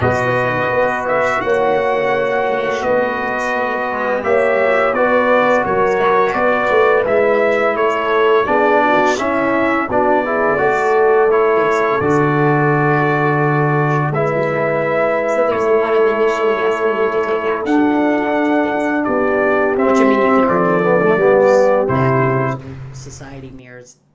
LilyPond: <<
  \new Staff \with { instrumentName = "trumpet" } { \time 4/4 \tempo 4 = 85 dis''4. e''8 fis''2 | dis''2 e''4 d''4 | cis''4 d''4 e''4 cis''4 | d''4 e''4 d''2 |
cis''4 d''2. | e''2 cis''2~ | cis''4 fis''2 d''4 | e''4 d''2 c''4 | }
  \new Staff \with { instrumentName = "horn" } { \time 4/4 b'2 cis''2 | b'2 cis''4 b'4 | ais'4 b'2 a'4 | gis'8 fis'8 e'4 fis'8 gis'8 a'4~ |
a'1 | b'2 a'2~ | a'2. g'4~ | g'4 a'4 g'2 | }
  \new Staff \with { instrumentName = "trombone" } { \time 4/4 fis'1~ | fis'2 g'4 fis'4~ | fis'2 e'2 | d'4 cis'4 d'8 e'8 fis'4 |
e'4 fis'2. | e'1~ | e'4 d'2. | c'4. b16 a16 b4 e'4 | }
  \new Staff \with { instrumentName = "tuba" } { \time 4/4 b,4 b4 ais2 | b2 ais4 b4 | fis4 b8 a8 gis4 a4 | b4 cis'4 b4 a4~ |
a4 d2. | gis2 a2~ | a4 d'2 b4 | c'4 f4 g4 c4 | }
>>